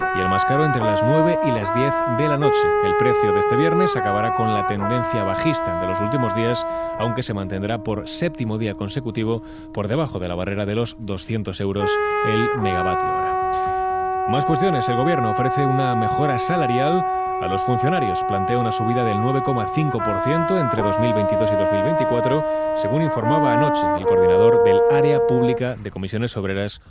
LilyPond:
\new Staff \with { instrumentName = "trombone" } { \time 4/4 \tempo 4 = 75 fis'4 dis'4 e'4 gis'4~ | gis'4 fis'4 e'2~ | e'4 dis'2.~ | dis'2~ dis'8. gis'4 fis'16~ |
fis'1~ | fis'1~ | fis'4 e'4 dis'2~ | dis'4 d'4 ais2 | }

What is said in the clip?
y el más caro entre las 9 y las 10 de la noche. El precio de este viernes acabará con la tendencia bajista de los últimos días, aunque se mantendrá por séptimo día consecutivo por debajo de la barrera de los 200 euros el megavatio hora. Más cuestiones. El Gobierno ofrece una mejora salarial a los funcionarios. Plantea una subida del 9,5% entre 2022 y 2024, según informaba anoche el coordinador del Área Pública de Comisiones Obreras,